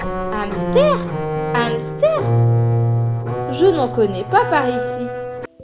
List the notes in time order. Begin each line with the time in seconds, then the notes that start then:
0.00 F#3
0.55 F3
1.10 D#3
2.19 A#2
3.27 B2
4.35 B3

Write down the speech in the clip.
Hamster? Hamster? Je n'en connais pas par ici.